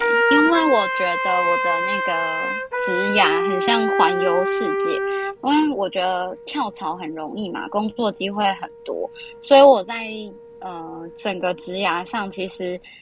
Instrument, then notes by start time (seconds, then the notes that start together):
trumpet
0.00 A#4
0.54 C5
2.71 B4
3.23 G4
5.35 A#4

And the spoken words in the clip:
因为我觉得我的那个职涯很像环游世界。因为我觉得跳槽很容易嘛，工作机会很多，所以我在呃整个职涯上，其实